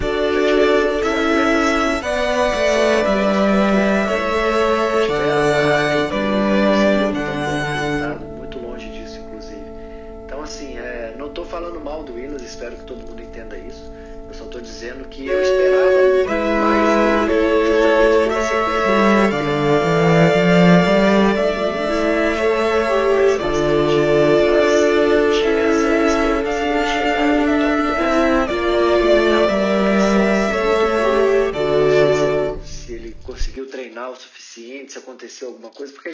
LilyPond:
<<
  \new Staff \with { instrumentName = "violin" } { \time 4/4 \tempo 4 = 59 d''4 e''4 fis''4 e''4~ | e''4 fis''4 d''4 fis''4 | e''1~ | e''2. cis''4 |
e''4 cis''4 e''4 f''4~ | f''4 e''2 d''4~ | d''4 e''4 f''4 e''4 | d''4 e''2 d''4 | }
  \new Staff \with { instrumentName = "violin" } { \time 4/4 a'2 d''2 | cis''4 d''4 b'4 a'4~ | a'1~ | a'1 |
b'4 a'4 cis''4 d''4~ | d''2 cis''4 a'4~ | a'1 | d''2 cis''4 a'4 | }
  \new Staff \with { instrumentName = "viola" } { \time 4/4 fis'4 e'4 b'2 | a'2 d'2 | cis'1~ | cis'2. fis'4 |
e'2 a'2~ | a'4. e'8 a'8 g'8 f'4~ | f'4 e'4 d'4. e'8 | f'4 ais'4 a'8 g'8 fis'4 | }
  \new Staff \with { instrumentName = "cello" } { \time 4/4 d'4 cis'4 b8 a8 g4 | a4 d4 g4 d4 | a1~ | a1 |
gis4 a4. g8 d8 e8 | f8 g8 a2 d4 | d'4 cis'4 d'4. c'8 | ais8 a8 g4 a4 d4 | }
>>